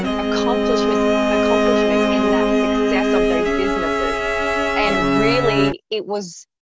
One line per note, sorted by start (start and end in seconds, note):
0.00 3.47 G#3
0.00 3.42 C4
0.00 5.72 G#4
0.00 3.44 D#5
3.43 5.71 C#4
3.43 4.99 C#4
3.43 5.72 E5
5.00 5.72 C#3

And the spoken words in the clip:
accomplishments accomplishment in that success of those businesses and yeah. really it was